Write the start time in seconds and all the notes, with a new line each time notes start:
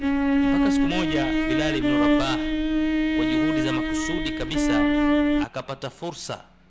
0.00 C#4
0.89 D#4
1.81 D4
2.24 D#4
4.54 D4